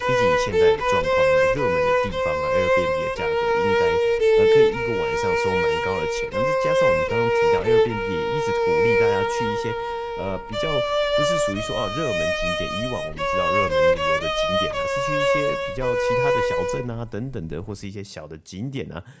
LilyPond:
\new Staff \with { instrumentName = "violin" } { \time 4/4 \tempo 4 = 114 b'4 a'8 b'8 c''4 b'4 | c''2 ais'2 | a'4 ais'2. | c''4. ais'4 a'8 ais'4~ |
ais'1 | d''2 dis''2~ | dis''4 cis''4 c''8 cis''8 dis''4 | cis''2 b'2 | }